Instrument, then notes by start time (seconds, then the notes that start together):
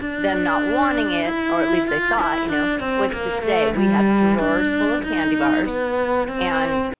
cello
0.00 D4
1.24 E4
1.87 F4
2.21 E4
2.49 D4
2.80 C4
3.12 A#3
3.42 A3
3.75 G3
4.39 D4
5.03 D#4
5.65 B3
6.28 C4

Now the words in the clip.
them not wanting it, or at least they thought, you know, was to say, we have drawers full of candy bars and